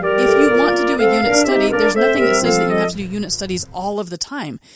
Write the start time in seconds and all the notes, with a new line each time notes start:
0.00 G3 G4 A#4 D5
0.25 A3
0.50 A#3 F4
0.97 A3 C4 A4 F5
1.22 A#3 D4 A#4
1.32 D4
1.44 C4 D#4 G4 E5
1.69 A#3 D4 A#4 D5
1.92 A3 C4 C5 E5
2.16 G3 A#4
2.42 F3 A4 F5
2.69 D#5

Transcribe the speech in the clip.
if you want to do a unit study, there's nothing that says that you have to do unit studies all of the time.